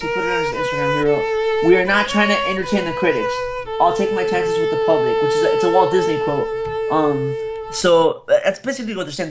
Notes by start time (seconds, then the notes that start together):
0.00 A#4
0.52 B4
1.05 A4
1.85 B4
2.07 C#5
2.62 B4
3.65 A4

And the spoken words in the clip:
He put it on his Instagram. He wrote, "We are not trying to entertain the critics. I'll take my chances with the public," which is a, it's a Walt Disney quote. Um, so that's basically what they're saying.